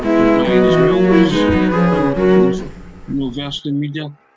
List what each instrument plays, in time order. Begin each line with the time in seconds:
0.00 cello G#3, horn B3, viola E4, flute E5
0.46 cello F#3, viola F#4, flute D#5
0.68 cello E3
0.88 cello F#3, horn A#3, flute C#5
1.10 viola E4
1.29 cello G#3, horn B3, viola D#4, flute B4
1.53 cello F#3
1.70 cello F3, horn C#4, viola G#4
1.96 cello C#3
2.15 cello F#3, viola F#4, flute A#4